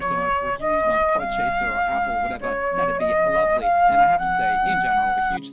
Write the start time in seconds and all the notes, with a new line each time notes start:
0.00 C#5
0.59 D#5
1.18 F5
2.40 C#5
2.99 D#5
3.61 F5
4.18 F#5